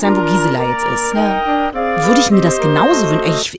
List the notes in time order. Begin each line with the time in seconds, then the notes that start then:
0.00 D4 F4 A#4 A#5
0.55 A#3 A#4 D5
1.14 D#4 D#5 G5
1.45 D4
1.72 C4 G#4 D5 F5
2.02 B3
2.28 C4 G4 C5 D#5
2.58 A#3
2.85 A3 F#4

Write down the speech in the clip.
sein, wo Gisela jetzt ist. Ja. Würde ich mir das genauso wünschen? Ich,